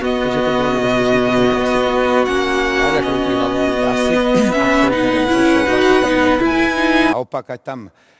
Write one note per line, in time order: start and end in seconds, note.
0.00 2.25 B3
0.00 0.76 B3
0.00 4.12 F#4
0.00 2.25 D#5
0.77 1.52 B2
1.53 2.27 B3
2.25 3.02 A#3
2.25 3.76 C#4
2.25 3.00 F#5
3.03 5.28 B3
3.03 4.51 D#5
3.77 4.52 B3
4.14 7.13 B4
4.51 4.90 C#4
4.51 4.89 E5
4.90 5.26 D#4
4.90 6.42 F#5
5.26 5.66 C#4
5.26 5.64 E4
5.66 6.02 D#4
5.66 6.03 F#4
6.02 6.40 B3
6.02 6.38 D#4
6.38 6.75 E4
6.38 7.13 E4
6.45 7.13 G#5
6.75 7.13 D#4